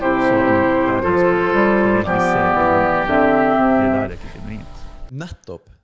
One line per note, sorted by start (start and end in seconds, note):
0.00 1.02 C3
0.00 1.02 E4
0.00 1.02 G4
0.00 2.03 C5
1.02 1.53 F3
1.02 2.03 F4
1.02 2.05 A4
1.53 2.04 G3
2.03 2.53 F3
2.03 3.06 B3
2.03 4.09 G4
2.03 3.05 D5
2.53 3.04 E3
3.06 3.55 D3
3.06 4.08 C4
3.06 4.09 E5
3.55 4.06 C3